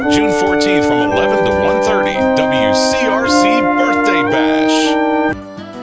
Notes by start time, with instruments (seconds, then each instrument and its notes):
0.00 tuba D4, trombone D4, horn A4, trumpet F#5
1.08 tuba G3, horn B4, trumpet G5
2.13 tuba C4, trombone D#4, horn C5
3.22 tuba D4, trombone F4, trumpet F5
3.76 horn A#4
4.26 tuba D#4, trombone D#4, trumpet G5
4.82 trombone D4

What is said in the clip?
June 14th from 11 to 1.30, WCRC Birthday Bash.